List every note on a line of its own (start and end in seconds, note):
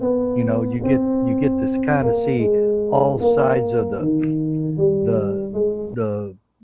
0.00 0.79 B3
0.83 2.01 C4
2.02 2.38 A#3
2.38 3.17 G#3
3.20 3.99 A#3
3.99 4.77 D#3
4.77 5.53 G3
5.53 5.92 G#3